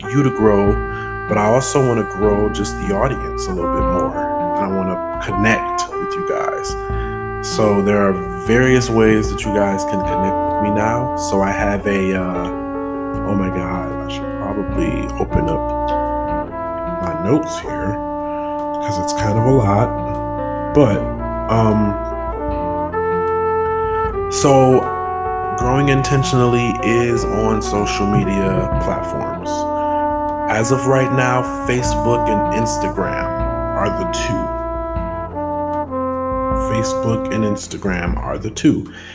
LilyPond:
\new Staff \with { instrumentName = "trombone" } { \time 4/4 \tempo 4 = 51 g'2. c'8 d'8 | e'8 f'8 g'2. | d'2 cis'2~ | cis'4 d'4 e'4 d'4~ |
d'2 e'4 d'8 a'8~ | a'8 g'8 fis'2 g'8 fis'8 | e'4 d'4 cis'4 d'4 | e'2 d'8 c'4. | }